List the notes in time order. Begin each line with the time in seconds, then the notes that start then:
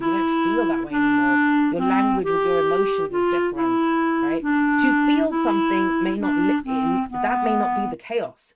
0.00 E4
0.89 D4
1.76 C4
2.23 G4
3.10 F4
3.53 E4
4.40 D4
5.28 E4
6.18 D4
6.63 C4
7.09 B3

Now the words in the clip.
You don't feel that way anymore. Your language with your emotions is different right? To feel something may not li- that may not be the chaos.